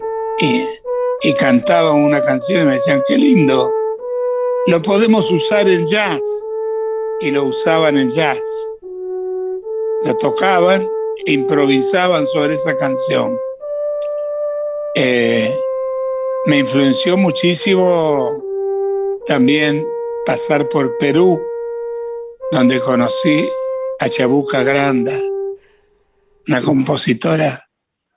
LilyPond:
\new Staff \with { instrumentName = "horn" } { \time 4/4 \tempo 4 = 75 a'4 b'8 cis''8 d''4 cis''4 | a'4 b'4 a'4. gis'8 | a'2. fis'4 | a'2 g'4 c''4~ |
c''4 d''2 c''4~ | c''2 ais'8 a'8 g'4 | ais'1 | c''2 ais'8 gis'8 g'4 | }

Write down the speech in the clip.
Y, y cantaban una canción y me decían, qué lindo, lo podemos usar en jazz. Y lo usaban en jazz. Lo tocaban, e improvisaban sobre esa canción. Eh, me influenció muchísimo también pasar por Perú, donde conocí a Chabuca Granda, una compositora